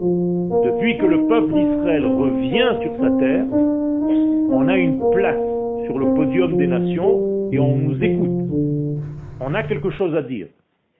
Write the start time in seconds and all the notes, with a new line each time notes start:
0.00 F3
0.50 A#3
0.98 D#4
1.51 D4
2.02 C4
2.51 A#3
2.98 C4
3.51 D4
4.00 D#4
4.48 C4
5.00 A#3
6.01 C4
6.50 F3
7.02 G3
7.51 C3
7.99 F3
8.49 D3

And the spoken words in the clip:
Depuis que le peuple d'Israël revient sur sa terre, on a une place sur le podium des nations et on nous écoute. On a quelque chose à dire.